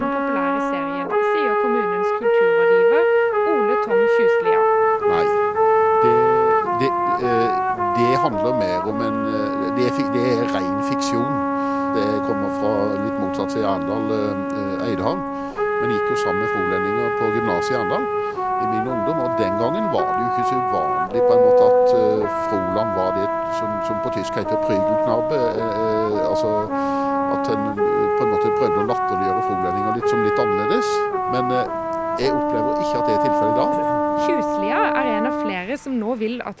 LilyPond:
\new Staff \with { instrumentName = "trombone" } { \time 4/4 \tempo 4 = 54 cis'4 gis'4 ais'4 gis'8 ais'8 | a'8 gis'8 a'4 f'8 fis'8 f'8 dis'8 | cis'1~ | cis'2 gis'2~ |
gis'8 fis'8 e'4 fis'4 b4 | e'2 dis'4 e'8 dis'8 | cis'4 gis'4 fis'4 gis'4 | fis'8 e'8 d'2. | }